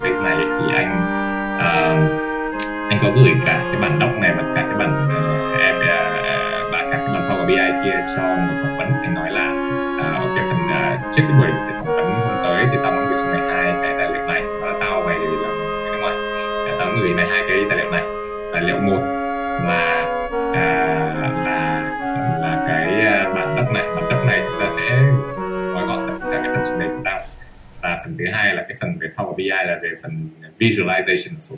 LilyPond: <<
  \new Staff \with { instrumentName = "flute" } { \time 4/4 \tempo 4 = 71 ais'2. c''4 | cis''4 dis''2. | f''4. fis''8 gis''2 | ais''4 gis''4 fis''4 f''4~ |
f''4 dis''2.~ | dis''2 f''2 | fis''4 gis''4 fis''4 e''4 | dis''4 cis''2 b'4 | }
  \new Staff \with { instrumentName = "oboe" } { \time 4/4 f'4 g'2 gis'4~ | gis'4. ais'8 c''2 | cis''4 gis'2 cis''4~ | cis''4 c''4 cis''2~ |
cis''4 c''2.~ | c''2 cis''2~ | cis''4 gis'4. fis'8 gis'8 ais'8 | b'2 ais'4 fis'4 | }
  \new Staff \with { instrumentName = "clarinet" } { \time 4/4 d'2 dis'2 | f'4 dis'4 gis'2~ | gis'4 cis'4. dis'8 f'4 | fis'8 f'8 dis'4 ais'4 gis'4~ |
gis'1~ | gis'1 | cis'4 dis'4 cis'8 dis'8 e'8 fis'8 | gis'2 fis'8 e'8 dis'4 | }
  \new Staff \with { instrumentName = "bassoon" } { \time 4/4 ais4 g4 dis4 gis4 | f4 c4 c'4 gis4 | cis'2 cis4 cis'4 | fis4 gis4 ais8 c'8 cis'4 |
cis4 gis2.~ | gis2 cis'4~ cis'16 b8. | ais4 c'4 cis'2 | gis8 fis8 e8 cis8 fis4 b,4 | }
>>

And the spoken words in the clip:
case này thì anh uh, anh có gửi cả cái bản doc này và cả cái bản uh, uh, cả cái bản Power BI kia cho người phỏng vấn. Anh nói là uh, ok phần uh, trước cái buổi phỏng vấn hôm tới thì tao muốn gửi cho mày hai cái tài liệu này. Đó là tao mày làm người nước ngoài. Tao muốn gửi mày hai cái tài liệu này. Tài liệu một là à, là là cái à, bản đốc này. Bản đốc này thực ra sẽ gói gọn tất cả cái phần trình bày của tao. Và phần thứ hai là cái phần về Power BI là về phần visualization số